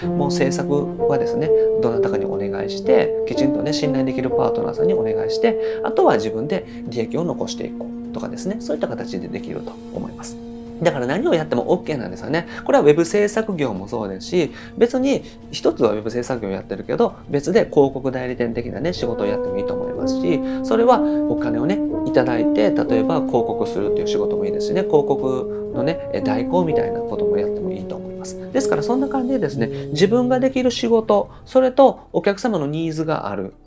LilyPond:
\new Staff \with { instrumentName = "tuba" } { \time 4/4 \tempo 4 = 63 f4 ais8 a8 g4 a8 d'8 | c'8 ais8 a2 ais4~ | ais1~ | ais1~ |
ais1 | b4 c'4 d'4 dis'8 d'8 | c'8 ais8 gis2 cis'8 c'8 | ais8 gis8 fis4 gis4 cis4 | }